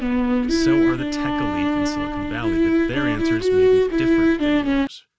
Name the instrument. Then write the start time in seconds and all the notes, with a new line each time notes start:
viola
0.00 B3
0.49 E4
0.98 D4
2.42 E4
2.94 D4
3.18 E4
3.40 F#4
3.91 E4
4.39 D4
4.63 C#4